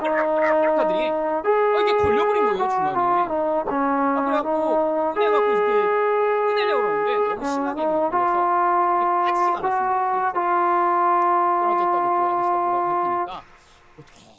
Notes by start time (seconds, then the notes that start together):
0.00 D#4
1.44 G#4
2.58 F#4
2.94 F4
3.28 D#4
3.69 C#4
4.43 D#4
5.15 G#4
7.39 C#4
7.76 D#4
8.11 F4
9.62 F#4
10.34 F4